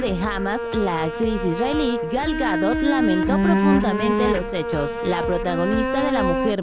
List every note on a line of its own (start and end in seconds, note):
0.00 2.18 A#3
2.19 3.27 D#4
3.27 3.80 G3
3.80 4.35 G#3
4.38 5.46 A#3
5.46 6.54 C4